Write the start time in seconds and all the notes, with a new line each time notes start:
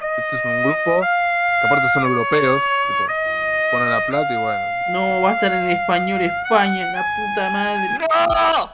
0.00 D#5
1.01 F5
2.04 C#5
3.08 D#5
4.11 F5
6.44 F#5
6.95 G#5